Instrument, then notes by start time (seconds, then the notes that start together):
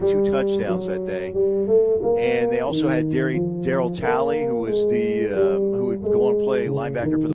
tuba
0.00 G3
0.67 F#3
1.34 G3
1.67 A3
2.02 A#3
2.68 D#3
3.33 F3
4.02 A#3
4.65 G#3
5.34 G3
6.02 G#3
6.65 C#3
7.02 D#3